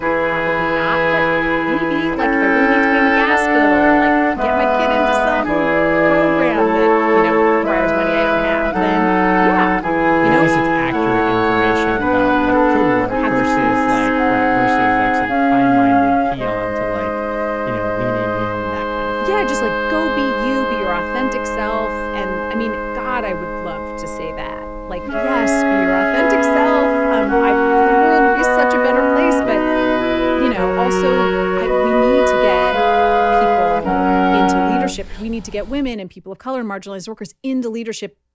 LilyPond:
<<
  \new Staff \with { instrumentName = "flute" } { \time 4/4 \tempo 4 = 55 b'2 g''4 fis''4 | e''4 d''4 cis''4 e''4 | fis''4 gis''4 fis''2 | gis''4 fis''4 f''4 dis''4~ |
dis''4 gis''2.~ | gis''2. e''4~ | e''4 fis''4 dis''2 | cis''4 dis''4 f''4 fis''4 | }
  \new Staff \with { instrumentName = "oboe" } { \time 4/4 gis'2 a'2 | b'4 gis'4 a'4 b'4 | a'4 gis'4 cis''4 b'8 a'8 | gis'2. c''4~ |
c''1~ | c''2. gis'4~ | gis'4 fis'2 b'4 | ais'4 b'2 ais'4 | }
  \new Staff \with { instrumentName = "clarinet" } { \time 4/4 e'2. d'4 | b4 e'2. | dis'4 e'2 d'4 | dis'2 cis'4 dis'4~ |
dis'1~ | dis'2. cis'4~ | cis'2 b8 cis'8 dis'8 e'8 | fis'2 gis'4 cis'4 | }
  \new Staff \with { instrumentName = "bassoon" } { \time 4/4 e2 cis'4 d'4 | gis4 e4 a4 gis4 | fis4 e4 a4 b4 | c'2 cis'4 gis4~ |
gis1~ | gis2. cis'4 | b4 ais4 b4 b,4 | fis4 b4 gis4 fis4 | }
>>